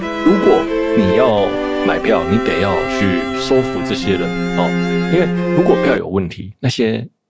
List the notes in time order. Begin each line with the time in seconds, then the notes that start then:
0.00 G#3 E4 B4 E5
0.66 A3 A4 C5
1.34 B3 D4 G4 D5
2.00 C4 E5
3.33 C3
4.00 F3 G#4 F5
5.36 F4 C5
5.66 D#4 G4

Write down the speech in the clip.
如果你要。买票，你得要去说服这些人哦，因为如果票有问题，那些